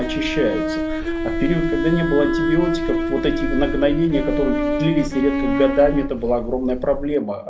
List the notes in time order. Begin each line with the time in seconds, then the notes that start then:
0.00 D#4
1.04 E4
4.10 D4
5.09 C#4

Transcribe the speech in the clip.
очищаются. А в период, когда не было антибиотиков, вот эти нагноения, которые длились нередко годами, это была огромная проблема.